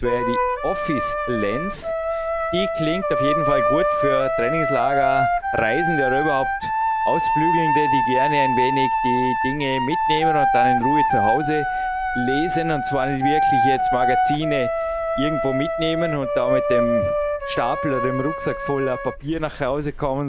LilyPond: \new Staff \with { instrumentName = "flute" } { \time 4/4 \tempo 4 = 100 b'4 d''2 e''4~ | e''4 d''2 e''4 | f''4 g''2 a''4~ | a''1 |
ais''8 a''8 g''4 a''8 g''8 fis''4~ | fis''2 g''4 fis''4 | e''2. d''4~ | d''4 cis''2. | }